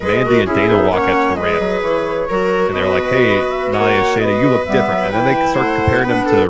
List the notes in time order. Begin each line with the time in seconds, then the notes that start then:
0.00 G#3 G#4 B4 D#5
0.24 F#4 A#4
0.45 C#4 E4 G#4 E5
0.67 B3 D#4
0.90 A#3 C#4 C#5 F#5
1.34 G#3 G#4 B4 D#5
1.59 F#3
1.82 E3 C#5
2.28 F#3 F#4 A#4
2.71 B2 B4 D#5
3.28 B3
3.50 E5
3.72 A#3 C#5 F#5
4.18 B3 B4 D#5
4.65 G3 B3 E5
4.88 F#3
5.11 E3 E4 G5
5.54 A3 C5 F#5
6.02 B3 D4 B4
6.25 A4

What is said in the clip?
Mandy and Dana walk out to the ramp, and they're like, "Hey, Nia and Shayna, you look different." And then they start comparing them to